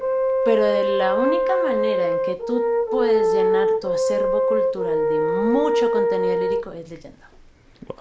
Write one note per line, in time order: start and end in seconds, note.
0.00 2.38 C5
2.39 2.87 A#4
2.87 3.82 A4
3.82 4.77 C5
4.77 6.64 A#4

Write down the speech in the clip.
Pero de la única manera en que tú puedes llenar tu acervo cultural de mucho contenido lírico es leyendo.